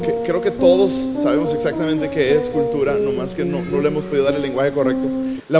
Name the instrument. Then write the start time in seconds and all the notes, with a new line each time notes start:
tuba
0.00 A#3
0.58 C4
1.15 D4
1.43 A#3
1.71 D#4
1.97 C#4
2.27 B3
2.52 A#3
2.86 G#3
3.14 F#3
3.38 F3
3.70 F#3
4.25 C#4
4.81 C4